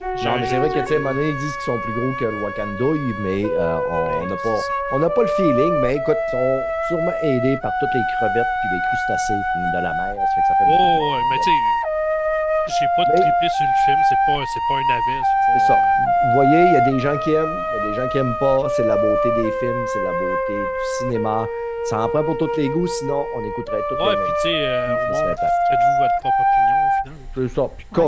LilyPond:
\new Staff \with { instrumentName = "flute" } { \time 4/4 \tempo 4 = 71 fis'4 cis''2. | b'4 cis''4 d''4 e''4~ | e''4 fis''2. | g''4 ais''4 dis''4 f''4 |
g''4 ais''4 g''4 f''4 | dis''2 d''4 c''4~ | c''4 ais'2. | d''4 dis''4 f''4 g''4 | }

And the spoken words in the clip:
Non, mais c'est vrai que, tu sais, donné, ils disent qu'ils sont plus gros que le Wakandouille, mais euh, on Ben, n'a c'est pas, on pas le feeling. Mais écoute, ils sont sûrement aidés par toutes les crevettes puis les crustacés de la mer. Ça fait que ça fait beaucoup Oh, monde, ouais, mais tu sais, j'ai pas de Mais- triplé sur le film. C'est pas, c'est pas un navet. C'est pas, C'est ça. euh, Vous voyez, il y a des gens qui aiment, il y a des gens qui n'aiment pas. C'est la beauté des films, c'est la beauté du cinéma. Ça en prend pour tous les goûts, sinon on écouterait toutes Ouais, les puis mêmes. tu sais, euh, au monde, faites-vous votre propre opinion au final. C'est ça. Puis Ouais.